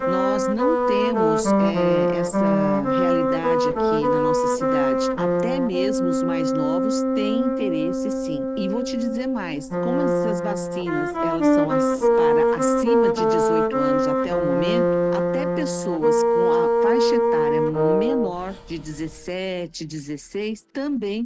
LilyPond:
\new Staff \with { instrumentName = "bassoon" } { \time 4/4 \tempo 4 = 105 c'4 b4 a8 g8 f4 | g4 c'4 b8 a8 b4 | c'4 f4 c'2~ | c'1~ |
c'4 f2 f'8 e'8 | d'8 c'8 ais4 c'8 ais8 a4 | c'4 f2. | ais2. dis4 | }